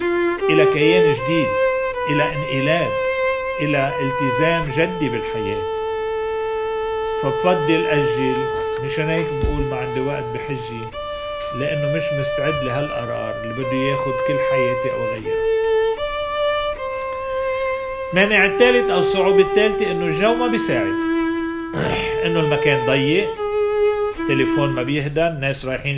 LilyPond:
\new Staff \with { instrumentName = "violin" } { \time 4/4 \tempo 4 = 77 f'8 g'8 a'8 c''4 b'8 c''4~ | c''4 b'4 a'2~ | a'1~ | a'2 d''2~ |
d''4. c''2 a'8~ | a'8 d''4 c''2 g'8~ | g'2 e'2 | a'2 gis'4 e'4 | }